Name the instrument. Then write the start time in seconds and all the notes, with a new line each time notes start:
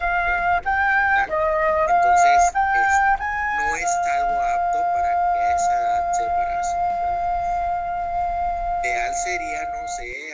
flute
0.00 F5
0.65 G5
1.28 D#5
1.87 F5
2.53 G5
3.19 G#5
3.76 F5